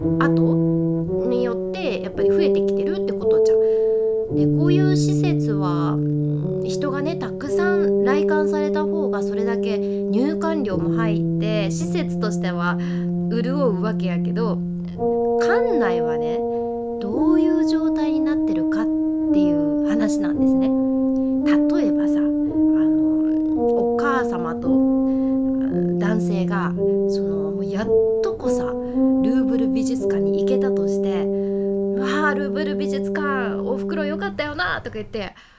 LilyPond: \new Staff \with { instrumentName = "tuba" } { \time 4/4 \tempo 4 = 56 e4 fis4 g4 a4 | d2 fis4 g4~ | g2 e4 f4~ | f2 ais2 |
dis'2 d'4 c'4 | d'4 dis'4 ais4 c'4 | f4 g4 a8 b8 c'4 | g1 | }